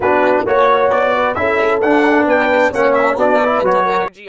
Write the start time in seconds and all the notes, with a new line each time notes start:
0.00 B3 D4 F#4 B4
0.46 A#3 F#4 C#5
0.91 B3 D5
1.15 B4
1.34 C#4 E4 A4 E5
1.81 D4 F#5
2.26 B3 B4 G5
2.70 A#3 C#4 C#5 F#5
2.94 E5
3.16 B3 D4 F#4 D5
3.40 E4 B4
3.61 F#3 F#4 C#5
3.85 A#4